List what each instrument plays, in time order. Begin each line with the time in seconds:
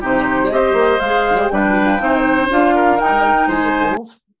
0.00 bassoon C3, clarinet D#4, oboe G4, flute C5
0.49 bassoon C4, clarinet G4, oboe C5, flute D#5
0.73 bassoon A#3
0.99 bassoon G#3, clarinet G#4, flute F5
1.49 bassoon G3, clarinet D4, oboe B4, flute G5
1.98 bassoon C4, clarinet D#4, oboe C5
2.49 bassoon D4, clarinet F4, flute F5
2.74 oboe A#4
2.99 bassoon D#4, clarinet D#4, flute G5
3.46 bassoon G#3, oboe C5, flute G#5